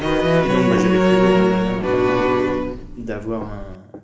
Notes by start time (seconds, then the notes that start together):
0.00 D#3 F#4 B4 D#5
0.22 E3
0.46 F#3 C#5
0.93 A#4
1.81 B2 D4 F#4 B4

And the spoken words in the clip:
Et donc bah, j'avais toujours un moyen normalement d'avoir un,